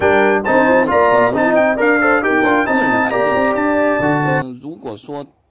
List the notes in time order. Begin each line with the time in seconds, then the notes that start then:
0.00 G3 D4 A#4 G5
0.44 C4 D#4 C5 A5
0.87 A#3 F4 D5 A#5
1.33 C4 D#4 D#5 A5
1.54 G5
1.76 D4 A#4 D5 F5
2.01 A4 C5
2.21 D#4 G4 A#4 G5
2.43 D4 F4
2.65 C4 D#4 D#5 A5
3.10 A#3 G4 D5 A#5
3.34 C4
3.54 D4 A5
3.99 D3 F#4
4.24 C5